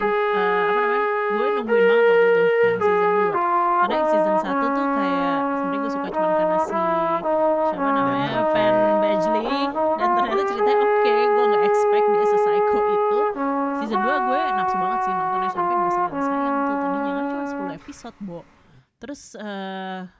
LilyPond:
\new Staff \with { instrumentName = "trombone" } { \time 4/4 \tempo 4 = 108 gis'2. ais'4~ | ais'4 gis'4 f'4 dis'4 | cis'2. dis'4 | e'4 dis'4 cis'4 dis'4~ |
dis'4 cis'8 dis'8 f'8 g'8 gis'4~ | gis'1 | cis'4 fis'2. | f'4 cis'2. | }